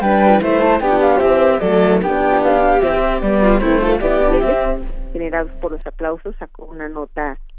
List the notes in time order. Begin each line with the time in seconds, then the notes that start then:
0.00 G3 D4 B4 G5
0.41 A3 E4 C5 E5
0.59 A5
0.79 B3 D4 G4 G5
1.00 F5
1.19 C4 E5
1.59 F#3 A3 A4 D5
2.01 B3 D4 G4 G5
2.43 F5
2.80 C4 E5
3.21 G3 B3 D5
3.41 F4
3.58 A3 C4 E4 C5
3.80 F4 A4
3.99 B3 E4 G4 D5
4.21 D4
4.40 C4 E5